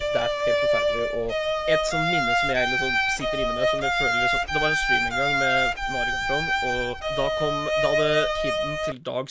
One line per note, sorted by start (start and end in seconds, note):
0.00 1.26 D5
1.29 1.91 D#5
1.91 2.54 F5
2.54 3.18 G5
3.20 3.81 D#5
3.81 4.44 F5
4.47 5.10 G5
5.10 5.74 F5
5.76 7.01 G5
7.01 8.92 D#5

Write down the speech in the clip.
Det er helt forferdelig. Og et sånn minne som jeg liksom sitter inne med, som jeg føler liksom Det var en stream en gang med Marigatron, og da kom Da hadde kiden til Dag